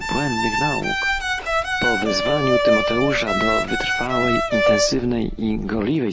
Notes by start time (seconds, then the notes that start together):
0.00 A5
0.83 G5
1.20 F#5
1.45 E5
1.64 F#5
2.05 D5
3.26 E5
3.67 F#5
4.09 E5
4.50 D5